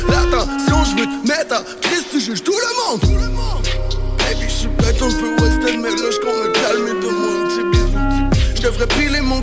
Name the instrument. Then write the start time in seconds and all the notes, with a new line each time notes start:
clarinet
0.00 F4
0.43 C#4
1.25 F#4
4.98 D#4
5.83 E4
6.02 G#4
6.23 A4
6.66 G#4
6.87 F#4
7.06 F4
7.91 C#4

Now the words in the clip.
l'attention, je veux te mettre en crise, tu juges tout le monde. Baby, je suis peut-être un peu wasted, mais là je compte me calmer, donne-moi un petit bisou. Je devrais piler mon